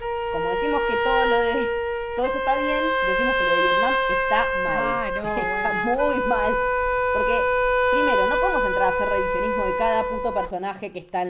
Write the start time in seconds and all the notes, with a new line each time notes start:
0.00 A#4
2.22 C5
5.22 G#4
5.97 B4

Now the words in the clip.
Como decimos que todo lo de todo eso está bien, decimos que lo de Vietnam está mal. Ah, no, está muy mal. Porque Primero, no podemos entrar a hacer revisionismo de cada puto personaje que está en